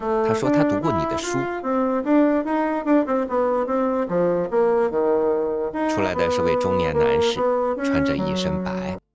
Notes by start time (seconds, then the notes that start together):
0.00 A3
0.42 D4
0.82 E4
1.22 F4
1.62 C4
2.04 D4
2.44 D#4
2.85 D4
3.06 C4
3.28 B3
3.66 C4
4.08 F3
4.50 A#3
4.90 D#3
5.72 D#4
6.13 B3
6.92 A#3
7.35 B3
7.76 C#4
8.17 F#3